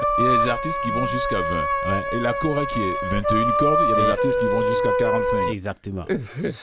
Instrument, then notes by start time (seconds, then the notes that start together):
flute
0.00 D5
0.45 C#5
3.23 D5
4.15 B4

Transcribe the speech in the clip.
Il y a des artistes qui vont jusqu'à 20. Ouais. Et la Cora qui est 21 cordes, il y a des Et- artistes qui vont jusqu'à 45. Exactement.